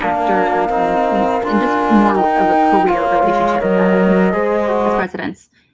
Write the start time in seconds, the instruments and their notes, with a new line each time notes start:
0.00 cello A#3, trombone D4, horn A#4, flute F5
0.69 cello C4, trombone D#4
1.43 cello D4, trombone F4, flute G#5
2.15 cello D#4, trombone D#4, flute G5
2.87 cello A#3, trombone F4, horn C#5, flute F5
3.23 cello G#3
3.60 cello F#3, trombone A#4, flute D#5
4.32 cello G#3, trombone G#4, horn C5
4.67 trombone F#4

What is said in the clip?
actors and, and and just more of a career relationship um, as presidents